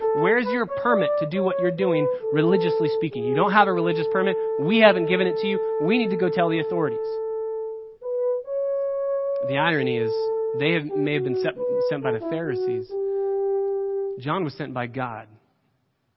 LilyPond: \new Staff \with { instrumentName = "horn" } { \time 4/4 \tempo 4 = 135 a'4 b'8 cis''8 d''4 cis''4 | b'4 a'2 gis'4 | a'1~ | a'1~ |
a'2 b'4 cis''4~ | cis''2 a'2~ | a'8 g'8 fis'4 b'4 a'8 e'8 | fis'4 g'2. | }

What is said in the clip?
where's your permit to do what you're doing, religiously speaking? You don't have a religious permit. We haven't given it to you. We need to go tell the authorities. The irony is, they have, may have been sent, sent by the Pharisees. John was sent by God.